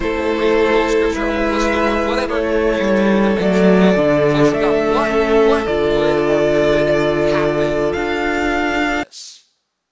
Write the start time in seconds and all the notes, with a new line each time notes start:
0.00 A3 E4 A4 C5
1.14 G#3 B4 E5
2.28 A3 A4 C#5
2.79 G3
3.39 F#3 A3 D5
3.96 D3 D4
4.53 A3 E5
5.07 C#4
5.66 D3 F4 D5
7.92 D4 F5